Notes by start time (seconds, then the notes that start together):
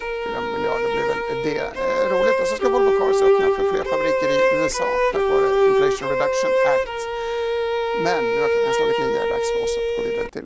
0.00 A#4
1.74 C5
2.59 G4
3.85 C5
4.73 B4
5.13 G4
6.01 C5
6.85 A#4